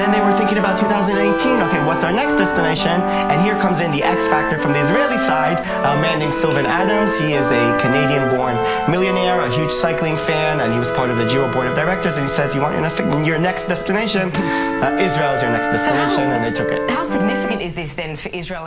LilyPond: <<
  \new Staff \with { instrumentName = "flute" } { \time 4/4 \tempo 4 = 109 g'4 a'4 b'4 a'4~ | a'4 g'2~ g'16 c''8.~ | c''16 d''4 e''4 d''8 c''8 b'8.~ | b'16 c''4 d''4 e''4 fis''8.~ |
fis''16 dis''4. e''2~ e''16~ | e''1~ | e''2 a''4 f''4~ | f''2 c''4 b'4 | }
  \new Staff \with { instrumentName = "oboe" } { \time 4/4 d'2 g'2 | fis'4 d'2~ d'16 a'8.~ | a'8 g'4.~ g'16 a'4 b'8.~ | b'16 a'4 g'2 c''8.~ |
c''16 b'2.~ b'8.~ | b'1~ | b'2 a'2~ | a'2. g'4 | }
  \new Staff \with { instrumentName = "clarinet" } { \time 4/4 b4 a4 e'2 | d'8 c'8 b2~ b16 e'8.~ | e'16 d'4 c'8 b8 a4 e'8.~ | e'4~ e'16 d'4 c'8 g'8 a'8.~ |
a'16 fis'2 gis'4.~ gis'16~ | gis'1~ | gis'2 e'4 d'4~ | d'1 | }
  \new Staff \with { instrumentName = "bassoon" } { \time 4/4 g4 fis4 e8 d8 c4 | d4 g2~ g16 a8.~ | a16 b4 c'4 fis4 gis8.~ | gis16 a4 b4 c'4 a8.~ |
a16 b2 e4.~ e16~ | e1~ | e2 cis'4 d'4~ | d'2 d4 g4 | }
>>